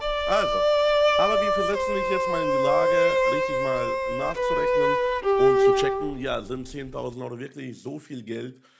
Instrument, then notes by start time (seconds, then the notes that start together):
violin
0.00 D5
1.73 C5
4.35 B4
5.22 G4